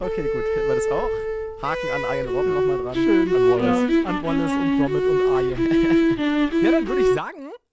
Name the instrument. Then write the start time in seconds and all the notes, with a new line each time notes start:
viola
0.03 A4
1.65 B4
2.25 F#4
2.95 E4
3.26 F#4
3.58 B3
3.88 E4
4.07 D4
4.25 C#4
4.87 F#4
5.57 E4
6.17 D4
6.51 E4
6.87 F#4